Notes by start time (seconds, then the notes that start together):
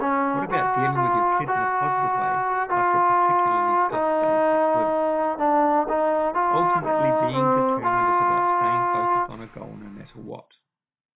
0.00 C#4
0.50 F#4
0.95 F4
1.47 F#4
2.69 F4
3.92 D#4
5.38 D4
5.88 D#4
6.34 F4
6.83 D#4
7.32 C4
7.83 F4